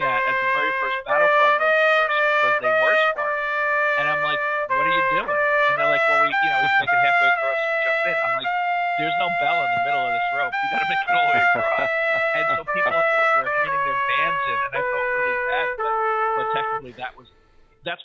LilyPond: \new Staff \with { instrumentName = "trumpet" } { \time 4/4 \tempo 4 = 114 c''2 d''4 dis''4 | d''4 dis''4 d''2~ | d''4 c''4 d''4 e''4 | g''4 f''4 e''2 |
f''1 | g''4 f''4 e''2 | d''8 e''4 d''8 cis''2 | b'2 a'2 | }